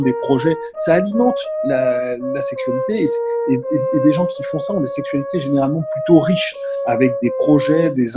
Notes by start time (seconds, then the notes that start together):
0.01 A#4
0.74 D#5
1.11 C#5
1.43 D#5
2.19 C#5
2.55 C5
2.90 A#4
3.62 C5
4.34 C#5
5.79 D#5
6.52 C#5
7.23 C5